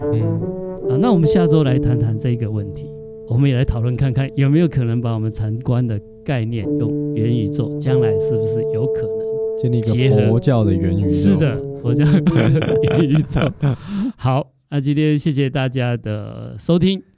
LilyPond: \new Staff \with { instrumentName = "tuba" } { \time 4/4 \tempo 4 = 147 d8 e8 fis4 g4 a4 | d4 a2.~ | a1~ | a1~ |
a16 d2. a8.~ | a1~ | a8 gis8 fis4 e4 d4 | cis4 d4 e4 a4 | }